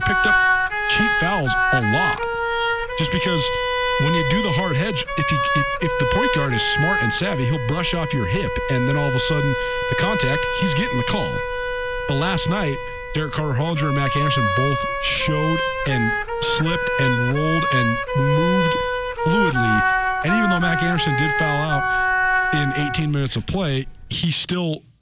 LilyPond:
\new Staff \with { instrumentName = "oboe" } { \time 4/4 \tempo 4 = 83 fis'4 gis'4 fis'8 gis'8 ais'4 | b'2. cis''4 | b'4 gis'4 b'2~ | b'1~ |
b'2. cis''4~ | cis''4 c''4 gis'8 ais'8 b'4 | cis''4 b'4. ais'8 fis'4 | f'8 fis'8 gis'4 fis'2 | }